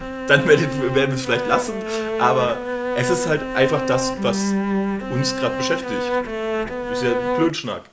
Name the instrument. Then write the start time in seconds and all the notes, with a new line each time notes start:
cello
0.00 C4
1.24 B3
1.66 A3
2.50 B3
3.35 C4
4.17 G3
5.00 C4
5.82 B3
6.25 A3
6.68 B3